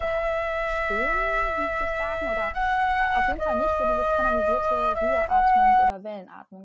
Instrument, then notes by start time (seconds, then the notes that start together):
flute
0.00 E5
2.54 F#5
3.38 D#5
4.95 E5
5.28 F#5